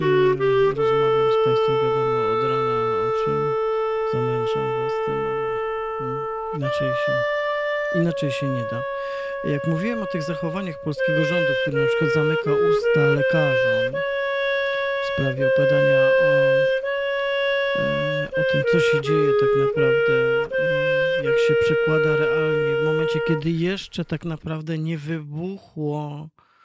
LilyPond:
\new Staff \with { instrumentName = "clarinet" } { \time 4/4 \tempo 4 = 82 fis'8 g'8 a'2.~ | a'1~ | a'4 d''2 cis''4~ | cis''2. c''4 |
ais'4 gis'8 ais'8 c''4 cis''4~ | cis''4 c''2 cis''4~ | cis''4 c''8 ais'8 gis'4 ais'4 | c''4 ais'2. | }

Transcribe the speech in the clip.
Y, rozmawiam z Państwem, wiadomo, od rana o czym. Zamęczam Was tym, ale mm, inaczej się, inaczej się nie da. Jak mówiłem o tych zachowaniach polskiego rządu, który na przykład zamyka usta lekarzom w sprawie opadania o o tym, co się dzieje tak naprawdę, e, jak się przekłada realnie, w momencie, kiedy jeszcze tak naprawdę nie wybuchło